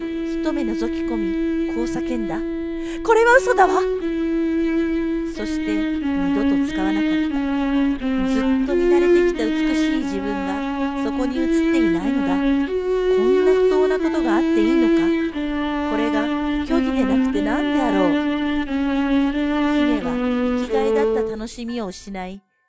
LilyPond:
\new Staff \with { instrumentName = "viola" } { \time 4/4 \tempo 4 = 90 e'1~ | e'4 fis'4 e'2 | dis'4 cis'4 dis'4 cis'4 | c'4 f'4 dis'4 cis'4~ |
cis'4 e'4 cis'4 fis'4~ | fis'4 e'2 d'4~ | d'4 c'4 d'2 | cis'4 d'4 b4 a4 | }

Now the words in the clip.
一目覗き込み、こう叫んだ。これは嘘だわそして二度と使わなかった。ずっと見慣れてきた美しい自分がそこに映っていないのだ。こんな不当なことがあっていいのか？これが虚偽でなくて何であろう？姫は生きがいだった楽しみを失い、